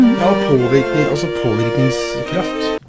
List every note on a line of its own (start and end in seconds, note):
0.00 0.54 G3
0.00 0.57 G4
0.00 0.57 A#4
0.00 0.57 D5
0.54 1.10 A3
0.54 2.23 F4
0.54 1.11 C5
0.54 1.14 F5
1.11 2.24 A#3
1.11 2.51 A#4
1.11 2.25 D5
2.23 2.78 C4
2.23 2.78 D#4
2.23 2.78 D#5
2.52 2.78 A4